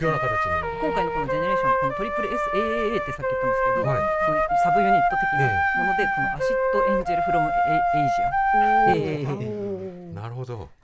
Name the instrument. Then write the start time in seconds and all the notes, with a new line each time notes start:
flute
0.02 D#5
0.62 A#4
1.27 C5
1.90 D5
3.21 C5
3.83 D#5
4.48 F5
5.09 G5
6.38 C5
7.04 F5
8.31 G5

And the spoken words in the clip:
くような形になる。今回のこのジェネレーションこのトリプル SAAA ってさっき言ったんですけど、はいそのサブユニット的なえもので、この Acid Angel from Asia。おなるほど。